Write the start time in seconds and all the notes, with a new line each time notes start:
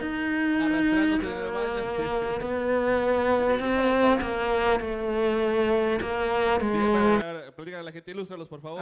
0.00 D#4
1.22 A#3
2.41 B3
3.59 C4
4.21 A#3
4.79 A3
6.01 A#3
6.60 G#3